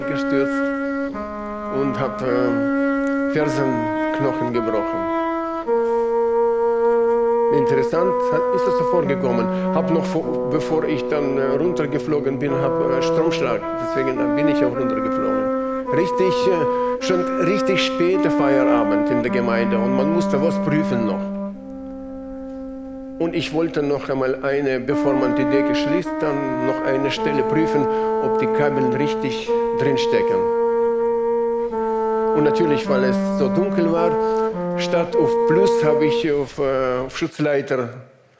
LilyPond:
\new Staff \with { instrumentName = "bassoon" } { \time 4/4 \tempo 4 = 53 cis'4 gis4 cis'4 dis'4 | e'4 ais2 b4 | fis4 b,2 e4 | e'8 d'8 c'4 b4 c'4 |
d'4 g2 c'4~ | c'2 d'4 dis'4 | a2 ais2 | a4 g4 a8 f8 ais4 | }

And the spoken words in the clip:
gestürzt und habe äh, Fersenknochen gebrochen. Interessant ist es so vorgekommen. Habe noch, bevor ich dann äh, runtergeflogen bin, habe äh, Stromschlag. Deswegen bin ich auch runtergeflogen richtig, äh, schon richtig später Feierabend in der Gemeinde und man musste was prüfen noch. Und ich wollte noch einmal eine, bevor man die Decke schließt, dann noch eine Stelle prüfen, ob die Kabel richtig drinstecken. Und natürlich, weil es so dunkel war, statt auf Plus habe ich auf, äh, auf Schutzleiter